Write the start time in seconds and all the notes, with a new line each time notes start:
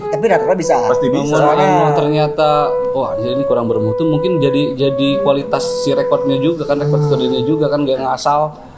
0.00 G#4
0.30 A4
0.61 B4
1.20 A4
2.39 B4
3.00 C#5
3.61 B4
4.78 C#5
5.40 B4
6.60 A4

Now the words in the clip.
Tapi rata-rata bisa. Pasti bisa. Namun anu, ternyata wah ini kurang bermutu mungkin jadi jadi kualitas si rekodnya juga kan rekod studionya juga kan gak ngasal.